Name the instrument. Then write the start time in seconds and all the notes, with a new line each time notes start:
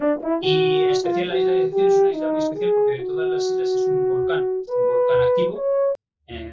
horn
0.00 D4
0.22 E4
0.42 F#4
1.04 F4
1.29 F#4
1.71 G4
2.13 D#4
2.54 G#4
2.98 F#4
4.67 B4
5.55 C#5